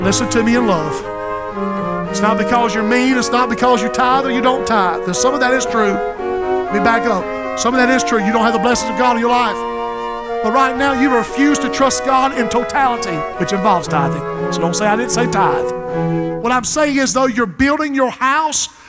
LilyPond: <<
  \new Staff \with { instrumentName = "flute" } { \time 4/4 \tempo 4 = 117 gis'4. ais'8 c''4 d''4 | dis''4 b'4 cis''4 dis''4 | cis''2 dis''4 f''4 | fis''4 f''4 dis''4 f''4 |
g''4 a''4 ais''2 | f''4 g''4 dis''2 | e''4 fis''8 e''8 dis''4 cis''4~ | cis''8 b'8 a'4 b'4 gis'4 | }
  \new Staff \with { instrumentName = "viola" } { \time 4/4 dis'4 f'8 g'8 gis'2 | ais'4 gis'4 fis'2~ | fis'2. gis'4 | fis'4 gis'8 ais'8 c''4 ais'4~ |
ais'4 c''4 d''2~ | d''4 dis''4 ais'4 b'4~ | b'4 cis''4 b'4 gis'4~ | gis'4 fis'2 e'4 | }
  \new Staff \with { instrumentName = "trombone" } { \time 4/4 c'4 cis'4 dis'4 f'4 | dis'2 cis'4 b4 | ais2 b2 | cis'8 dis'8 f'4 gis'8 fis'8 f'4 |
dis'2 f'2 | ais'2 fis'2 | gis'4 fis'2 e'4 | cis'2 b2 | }
  \new Staff \with { instrumentName = "double bass" } { \time 4/4 gis,4 gis2 g8 f8 | g4 gis4 ais4 b4 | fis2 b8 ais8 gis4 | ais8 c'8 cis'4 c'4 d'4 |
dis'4 c'4 ais2~ | ais4 dis'4. cis'8 b4 | ais8 gis8 ais4 b4 e4 | f4 fis8 e8 dis4 e4 | }
>>